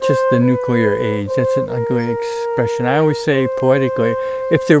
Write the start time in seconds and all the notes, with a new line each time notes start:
0.00 C5
0.41 B4
1.26 C5
1.67 A#4
3.31 C5